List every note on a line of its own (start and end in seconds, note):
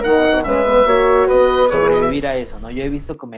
0.00 0.45 D#3
0.00 0.43 D#4
0.00 0.42 A#4
0.00 0.43 F#5
0.43 0.85 G#3
0.43 0.64 C#4
0.43 0.87 B4
0.43 1.27 E5
0.65 0.85 B3
0.85 1.27 A#3
0.85 1.69 F#4
0.85 1.27 C#5
1.27 1.72 B3
1.27 2.11 B4
1.27 1.69 D#5
1.69 2.14 E3
1.69 2.11 G#4
1.69 1.90 C#5
1.92 2.01 D#5
2.01 2.11 E5